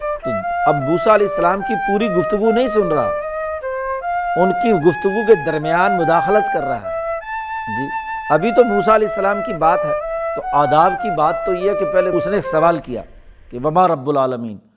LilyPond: \new Staff \with { instrumentName = "flute" } { \time 4/4 \tempo 4 = 150 d''8 e''8 f''4 e''4 d''4 | g''4 dis''4 f''8 dis''8 d''4 | dis''4 c''4 f''2 | gis''2 f''4 g''4~ |
g''8 f''8 e''4 a''2~ | a''4 f''4. e''4. | d''4 e''4 fis''4 g''8 f''8 | e''4 d''2 c''4 | }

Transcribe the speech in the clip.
تو اب موسا علیہ السلام کی پوری گفتگو نہیں سن رہا۔ ان کی گفتگو کے درمیان مداخلت کر رہا ہے۔ جی ابھی تو موسا علیہ السلام کی بات ہے۔ تو آداب کی بات تو یہ ہے کہ پہلے اس نے سوال کیا کہ وما رب العالمین؟